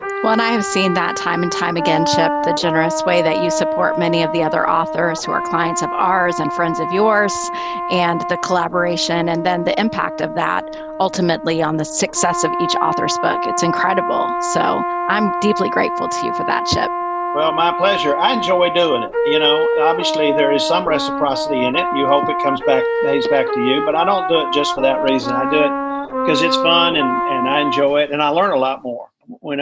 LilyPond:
\new Staff \with { instrumentName = "trombone" } { \time 4/4 \tempo 4 = 69 g'2 d'4 dis'4~ | dis'2 f'2~ | f'2 dis'2~ | dis'2 f'2~ |
f'1~ | f'2 ais'4 dis'4 | cis'8 dis'8 f'4 ais'4 gis'8 fis'8 | f'8 dis'8 cis'4 c'4 f'4 | }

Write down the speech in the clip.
Well, and I have seen that time and time again, Chip, the generous way that you support many of the other authors who are clients of ours and friends of yours, and the collaboration, and then the impact of that ultimately on the success of each author's book. It's incredible. So I'm deeply grateful to you for that, Chip. Well, my pleasure. I enjoy doing it. You know, obviously there is some reciprocity in it. You hope it comes back, pays back to you, but I don't do it just for that reason. I do it because it's fun and, and I enjoy it and I learn a lot more when